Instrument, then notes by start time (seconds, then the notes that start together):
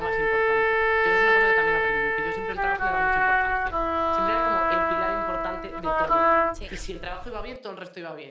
oboe
0.00 A4
2.55 G4
2.78 F#4
3.70 E4
5.83 D#4
6.08 E4